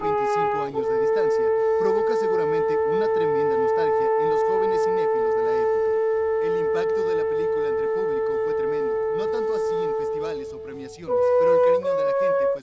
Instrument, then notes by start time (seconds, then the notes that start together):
horn
0.00 G#4
0.73 A4
11.07 B4
11.81 C#5